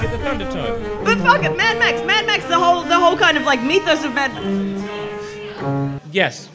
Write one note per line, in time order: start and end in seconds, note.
0.00 0.19 D#4
0.21 0.40 D4
0.40 0.59 C4
0.59 0.79 A#3
0.80 1.00 G#3
1.02 1.18 G3
1.18 1.38 F3
1.40 1.59 D#3
1.59 2.39 A#3
2.41 2.81 C4
2.82 3.18 D4
3.18 4.38 D#4
4.40 4.79 G3
4.79 5.59 G#3
5.61 5.98 C#3